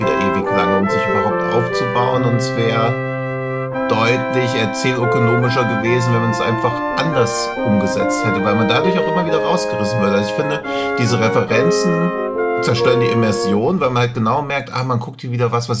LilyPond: <<
  \new Staff \with { instrumentName = "trumpet" } { \time 4/4 \tempo 4 = 141 c''4 d''4 e''4 d''4~ | d''4 e''2.~ | e''8. g''2. f''16~ | f''8. g''4 a''2~ a''16~ |
a''8. g''2 f''4 g''16~ | g''8. ais''4 gis''2~ gis''16~ | gis''4 f''4 fis''4 dis''4~ | dis''4 f''4 cis''2 | }
  \new Staff \with { instrumentName = "horn" } { \time 4/4 g'2 c''2 | b'4 c''2.~ | c''1~ | c''2.~ c''8. d''16~ |
d''4.~ d''16 c''4. ais'8.~ | ais'4.~ ais'16 c''2~ c''16~ | c''4 gis'4 ais'4 gis'4~ | gis'8 fis'8 f'2. | }
  \new Staff \with { instrumentName = "trombone" } { \time 4/4 e'4 d'4 a'2 | g'1~ | g'8. e'2. f'16~ | f'8. e'4 f'2~ f'16~ |
f'4.~ f'16 dis'4 f'4 dis'16~ | dis'1~ | dis'4 cis'2 c'4~ | c'2 ais2 | }
  \new Staff \with { instrumentName = "tuba" } { \time 4/4 c'4 b4 a8 g8 f4 | g4 c2.~ | c8. c'2. a16~ | a8. c'4 f4 f'8 e'8 d'16~ |
d'16 c'8 ais4 c'4 d'4 dis'16~ | dis'8. g4 gis2~ gis16~ | gis4 cis'4 fis4 gis4~ | gis4 a4 ais2 | }
>>